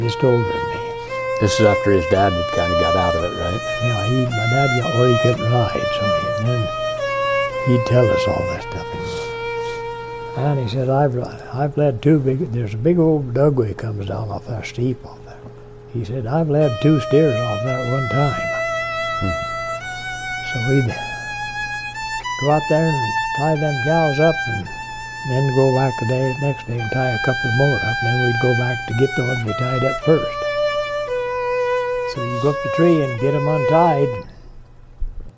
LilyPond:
\new Staff \with { instrumentName = "violin" } { \time 4/4 \tempo 4 = 56 ais'4 c''4 d''4 dis''4 | f''8 dis''8 d''4 dis''8 cis''8 c''4 | ais'2 gis'2~ | gis'2.~ gis'8 dis''8~ |
dis''8 e''2 fis''4 gis''8~ | gis''8 a''16 b''16 a''4 g''4 a''4~ | a''4 g''2 fis''8 e''8 | d''4 b'4 cis''4 b'4 | }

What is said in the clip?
Just older than me. This is after his dad had kind of got out of it, right? Yeah, he, my dad got where he couldn't ride, so he, then he'd tell us all that stuff. And he said, I've, I've led two big, there's a big old dugway comes down off that steep off there. He said, I've led two steers off there at one time. Hmm. So we'd go out there and tie them cows up and then go back the day, next day and tie a couple more up, and then we'd go back to get the ones we tied up first. So you go up the tree and get them untied.